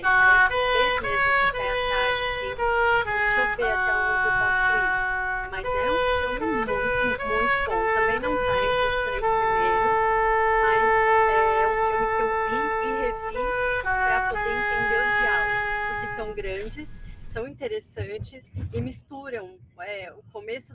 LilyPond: \new Staff \with { instrumentName = "oboe" } { \time 4/4 \tempo 4 = 117 fis'4 b'4 cis''4 b'4~ | b'4 ais'4 gis'4 fis'4~ | fis'2. b'4~ | b'8 a'8 b'4 cis''4 a'4 |
b'2 a'2~ | a'1~ | a'2 b'4 fis'4 | gis'1 | }